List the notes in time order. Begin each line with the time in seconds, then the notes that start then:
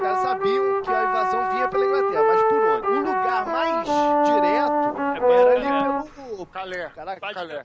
0.00 F#4
0.40 G4
0.86 F#4
1.72 G4
2.14 A4
2.83 G4
3.05 F#4
3.46 E4
3.86 D4
4.97 C#4
5.20 B3
5.61 C#4